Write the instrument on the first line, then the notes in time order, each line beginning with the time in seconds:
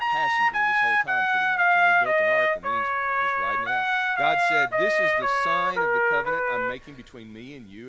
trumpet
0.00 A#5
0.53 G#5
1.06 F#5
1.57 F5
2.05 D#5
2.63 C#5
3.65 F#5
4.16 F5
4.71 D#5
5.21 C#5
5.76 A#4
6.25 B4